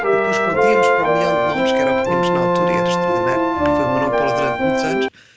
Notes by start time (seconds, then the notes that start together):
0.00 G3 G4 A#4 E5
0.51 A3 F4 C5 F5
1.02 A#3 D5 G5
1.54 C4 E4 C5
2.05 F3 F4 A5
3.08 F4
3.33 E4
3.56 D4 D5
3.87 C4
4.09 A#3 G5
4.58 C4 E4 C5
4.86 G4